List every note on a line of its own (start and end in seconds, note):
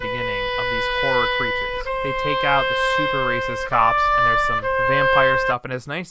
0.00 1.84 B4
1.85 3.69 C5
3.70 4.62 D5
4.62 5.54 C5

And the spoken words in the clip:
beginning of these horror creatures. They take out the super racist cops and there's some vampire stuff, and it's nice